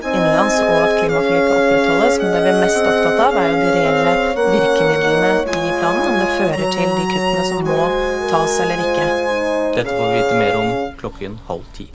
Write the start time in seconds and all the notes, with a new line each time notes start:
0.00 C4 D#4 D#5 G#5
0.54 G#4
1.08 C#4 C#5 F5
2.19 D#5 F#5
2.73 C4
3.28 C#4 C#5 F5
3.82 C4
4.35 A#3 C#4 F#5
4.93 D#4
5.45 G#3 F4 G#5
6.52 F#3 F#4 A#5
7.63 G#3 C5 G#5
8.20 A#4
8.74 F4 C5
9.29 D#4
9.81 C#3 C#4 G#4 F5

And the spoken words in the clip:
innenlands, og at klimaforliket opprettholdes. Men det vi er mest opptatt av, er jo de reelle virkemidlene i planen. Om det fører til de kuttene som må tas eller ikke. Dette får vi vite mer om klokken halv ti.